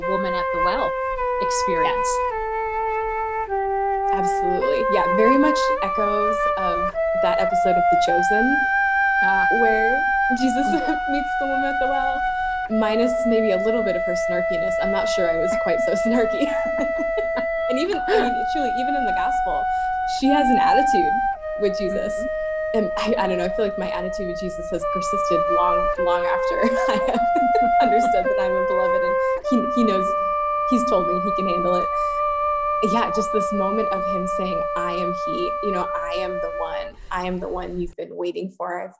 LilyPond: \new Staff \with { instrumentName = "flute" } { \time 4/4 \tempo 4 = 52 c''4 b'4 a'4 g'4 | c''4 d''4 e''8 f''8 g''4~ | g''4 fis''2 e''4~ | e''2.~ e''8 fis''8~ |
fis''4. g''4 dis''4.~ | dis''4. d''4 c''4 f''8~ | f''8 c''4 d''2~ d''8~ | d''1 | }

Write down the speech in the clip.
woman at the well experience yes. absolutely yeah very much echoes of that episode of the chosen ah. where jesus meets the woman at the well minus maybe a little bit of her snarkiness i'm not sure i was quite so snarky and even i mean truly even in the gospel she has an attitude with jesus. Mm-hmm. and I, I, don't know i feel like my attitude with jesus has persisted long long after i have understood that i'm a beloved and he, he knows he's told me he can handle it. Yeah just this moment of him saying i am he you know i am the one. I am the one you've been waiting for.